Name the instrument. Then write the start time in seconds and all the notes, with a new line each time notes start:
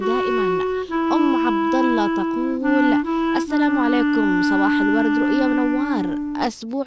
clarinet
0.00 F#4
0.88 E4
2.61 D4
3.03 E4
3.46 D4